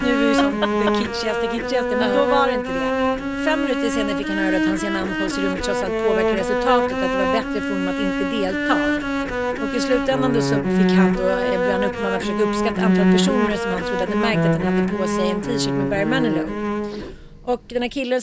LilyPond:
\new Staff \with { instrumentName = "cello" } { \time 4/4 \tempo 4 = 113 cis'4 gis4 ais4 b4~ | b4 c'4 cis'2 | dis'4 e'8 dis'8 cis'8 b8 a4 | b4 c'4 cis'2 |
d'4 cis'8 b8 cis'4 cis4 | fis4 b4. ais8 gis4 | fis4 gis8 ais8 b8 gis8 e8 fis8 | gis4 cis4 dis4 gis4 | }